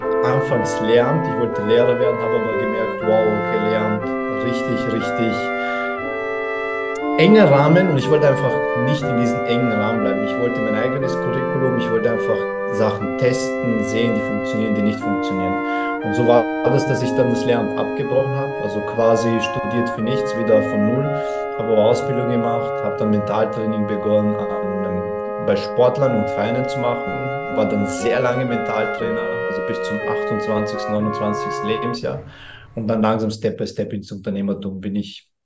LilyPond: <<
  \new Staff \with { instrumentName = "trumpet" } { \time 4/4 \tempo 4 = 60 a'4. b'8 c''4 f''4 | e''4 f''4 e''4 f''4 | d''4 f''4 e''4 d''4~ | d''4 e''2 f''4 |
g''4 gis''2. | dis''4 f''2 dis''4~ | dis''2 f''2 | fis''8 f''8 dis''2 cis''4 | }
  \new Staff \with { instrumentName = "horn" } { \time 4/4 e'4 a'8 gis'8 a'8 c''4.~ | c''4 d''4 a'2 | b'8 c''8 d''4. c''4. | b'4 c''2 ais'4~ |
ais'4 gis'2 cis''4 | c''8 dis''4 cis''16 c''16 cis''4 c''4~ | c''2 cis''2~ | cis''2~ cis''8 c''8 gis'4 | }
  \new Staff \with { instrumentName = "trombone" } { \time 4/4 c'8 d'8 e'2 a'4 | g'2. f'8 e'8 | d'4 g'2 a'4 | g'2. f'4 |
dis'2 cis'8 dis'8 f'4 | gis'1~ | gis'1 | fis'8 gis'8 ais'4 gis'8. fis'16 f'4 | }
  \new Staff \with { instrumentName = "tuba" } { \time 4/4 a8 b8 c'8 b8 a8 g8 f4 | c'4 b4 cis'4 d'4 | g8 a8 b4 c'4 f4 | g4 c'2 d'4 |
dis'4 c'4 cis'2 | gis8 c'8 cis'4 cis4 gis4~ | gis2 cis'4. c'8 | ais8 gis8 fis4 gis4 cis4 | }
>>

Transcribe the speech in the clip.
anfangs Lehramt. Ich wollte Lehrer werden, habe aber gemerkt, wow, okay, Lehramt, richtig, richtig enger Rahmen und ich wollte einfach nicht in diesem engen Rahmen bleiben. Ich wollte mein eigenes Curriculum, ich wollte einfach Sachen testen, sehen, die funktionieren, die nicht funktionieren. Und so war das, dass ich dann das Lehramt abgebrochen habe, also quasi studiert für nichts, wieder von null, habe Ausbildung gemacht, habe dann Mentaltraining begonnen, an, bei Sportlern und Vereinen zu machen, war dann sehr lange Mentaltrainer, also bis zum 28., 29. Lebensjahr und dann langsam Step by Step ins Unternehmertum bin ich